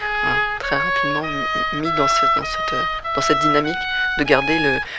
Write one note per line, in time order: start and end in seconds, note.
0.00 0.60 G#4
0.62 1.22 C#5
1.22 1.83 D#5
1.83 2.41 E5
2.41 3.02 D#5
3.03 3.64 E5
3.64 4.24 F#5
4.25 4.86 G#5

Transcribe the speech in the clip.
hein, très rapidement mis dans, ce- dans, cette, dans cette dynamique de garder le,